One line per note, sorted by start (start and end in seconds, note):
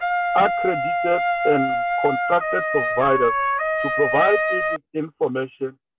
0.00 2.40 F5
2.40 3.00 D#5
3.00 3.58 C#5
3.58 4.76 D#5